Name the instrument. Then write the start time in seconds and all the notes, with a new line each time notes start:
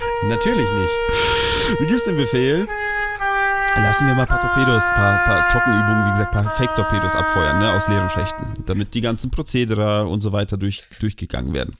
oboe
0.00 A#4
2.67 G#4
3.19 G4
4.28 F4
6.43 D#4